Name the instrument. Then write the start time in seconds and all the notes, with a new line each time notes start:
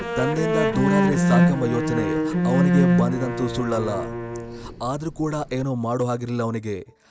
cello
0.00 A#3
0.36 A3
0.73 G3
1.14 F3
1.53 D#3
2.33 F3
3.09 A#2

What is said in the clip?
ತಂದೆಯಿಂದ ದೂರಾದ್ರೆ ಸಾಕೆಂಬ ಯೋಚನೆ ಅವನಿಗೆ ಬಂದಿದಂತೂ ಸುಳ್ಳಲ್ಲ. ಆದರೂ ಕೂಡ ಏನೋ ಮಾಡೋ ಹಾಗಿರಲಿಲ್ಲ ಅವನಿಗೆ.